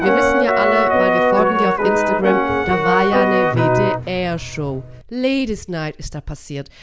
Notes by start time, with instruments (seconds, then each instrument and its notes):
0.00 tuba A#3, trombone C#4, horn C#5, trumpet F#5
0.46 trombone F#4, trumpet E5
0.89 tuba B3, trumpet D#5
1.13 horn B4
1.34 tuba F#3, trumpet C#5
1.55 horn A#4
1.77 tuba G#3, trombone D#4, horn G#4, trumpet B4
2.21 tuba A#3, trombone C#4, horn F#4, trumpet F#5
2.44 horn G#4
2.67 tuba F#3, trombone F#4, horn A#4
3.11 tuba B3, horn B4, trumpet D#5
3.51 tuba B2, trombone D#4, horn F#4, trumpet B4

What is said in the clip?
Wir wissen ja alle, weil wir folgen dir auf Instagram, da war ja eine WDR-Show. Ladies Night ist da passiert.